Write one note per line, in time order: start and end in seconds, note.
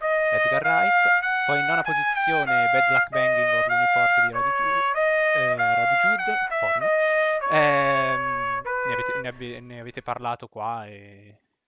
0.00 0.62 D#5
0.63 1.22 F5
1.22 1.84 F#5
1.84 2.15 G#5
2.15 2.45 G5
2.46 3.08 F5
3.12 3.69 D#5
3.69 4.31 F5
4.33 4.94 C#5
4.94 5.56 D#5
5.58 6.18 F5
6.18 6.49 F#5
6.50 6.80 E5
6.80 7.41 D#5
7.41 8.64 C#5
8.65 9.26 B4